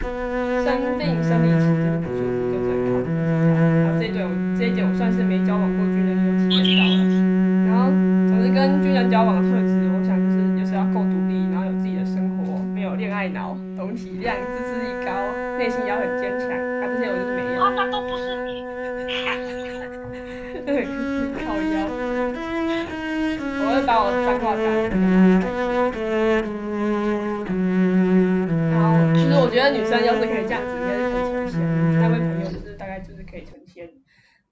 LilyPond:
\new Staff \with { instrumentName = "cello" } { \time 4/4 \tempo 4 = 59 b4 e4 b,4 e4 | fis1~ | fis1~ | fis2 b2~ |
b1~ | b8 cis'8 dis'8 b8 e'8 dis'8 cis'8 b8 | a8 fis8 b8 a8 gis4 fis4 | e4 a4 b4 e4 | }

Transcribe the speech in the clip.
生病生理期就是不舒服，就只能靠自己啦。然后这一点我这一点我算是没交往过军人也有体验到了。然后总之跟军人交往的特质，我想就是就是要够独立，然后有自己的生活，没有恋爱脑，懂体谅，自制力高，内心也要很坚强。啊，这些我就是没有。啊，那都不是你。靠腰。我会把我脏话打的那个马赛克。然后就是我觉得女生要是可以这样子，应该是可以成仙。你那位朋友就是大概就是可以成仙。